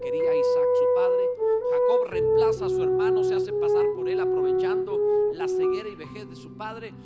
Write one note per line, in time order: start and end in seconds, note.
0.00 1.37 B4
1.37 1.60 A4
1.60 2.07 B4
2.11 2.57 A4
2.57 3.47 F#4
3.47 3.94 G#4
3.94 4.87 F#4
4.87 5.34 G#4
5.37 5.83 F#4